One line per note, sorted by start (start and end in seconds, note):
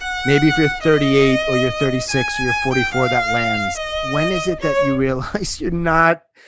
0.00 0.80 F#5
0.80 2.06 D#5
2.08 2.71 G#5
2.71 2.91 G5
2.91 3.75 F5
3.75 4.59 D#5
4.60 5.02 C#5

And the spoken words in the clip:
Maybe if you're 38 or you're 36 or you're 44, that lands. When is it that you realize you're not